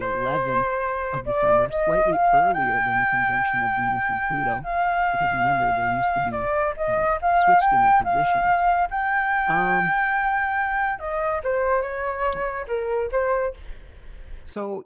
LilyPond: \new Staff \with { instrumentName = "flute" } { \time 4/4 \tempo 4 = 142 c''2. d''4 | dis''4 f''4 g''2~ | g''2. f''4~ | f''2. d''4 |
dis''4 f''4 g''4 f''4~ | f''4 g''2.~ | g''2 dis''4 c''4 | cis''2 ais'4 c''4 | }